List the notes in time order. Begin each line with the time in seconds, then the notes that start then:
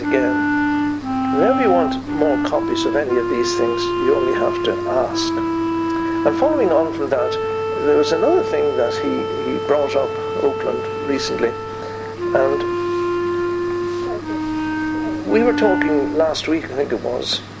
0.00 D4
1.00 C4
2.03 D4
2.51 E4
3.06 F4
5.07 E4
7.13 A4
12.18 F4
14.21 D#4
15.24 D4